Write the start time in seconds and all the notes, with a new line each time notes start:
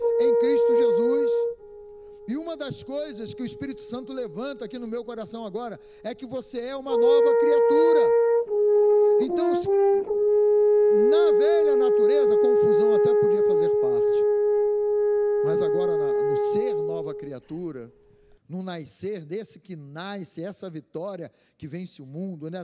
0.00 A#4
1.58 G#4
6.89 A#4
8.47 G#4
9.27 F4
9.64 G4
10.06 G#4